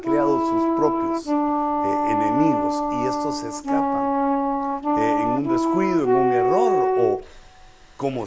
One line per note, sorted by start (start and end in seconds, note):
0.00 1.20 E4
1.22 3.61 D4
3.61 4.80 C#4
4.80 5.40 D4
5.41 6.01 E4
6.01 7.21 F#4